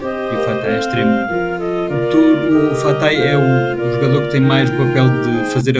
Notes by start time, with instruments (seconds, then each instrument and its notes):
0.00 tuba C4, viola G4, clarinet C5 D#5
0.34 tuba A#3
0.61 tuba A3, viola C4, clarinet F5
0.95 tuba G3
1.28 tuba F3, viola F4, clarinet A#4
1.58 clarinet A4 D#5
1.88 tuba A#3, clarinet A#4 D5
2.50 tuba A3, viola G4, clarinet D#5
2.81 tuba G3
3.10 tuba A3, viola F4, clarinet F5
3.17 clarinet C5
3.75 tuba A#3, clarinet A#4 D5
4.41 tuba D#3, viola D#4, clarinet G5
4.70 viola F4
5.00 tuba D#4, viola G4
5.32 viola G#4, clarinet C5